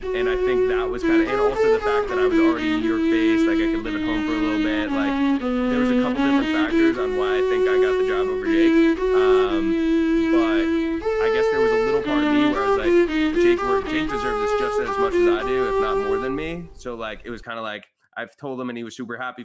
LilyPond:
\new Staff \with { instrumentName = "viola" } { \time 4/4 \tempo 4 = 117 fis'2 e'8 gis'8 a'8 gis'8 | fis'8 e'8 dis'8 e'2 dis'8~ | dis'4. cis'4 b4. | cis'8 dis'8 e'8 fis'2~ fis'8~ |
fis'8 e'4 fis'4 e'4.~ | e'4. a'2 d'8~ | d'8 g'8 f'8 dis'8 f'8 g'8 dis'8 gis'8~ | gis'4 g'8 f'8 g'2 | }